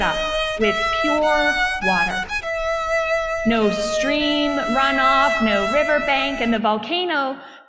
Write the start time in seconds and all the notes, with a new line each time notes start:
0.00 D#5
0.60 E5
1.22 F#5
1.81 G#5
2.09 F#5
2.28 G#5
2.42 E5
3.60 D#5
4.19 E5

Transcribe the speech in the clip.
up with pure water. No stream runoff, no riverbank, and the volcano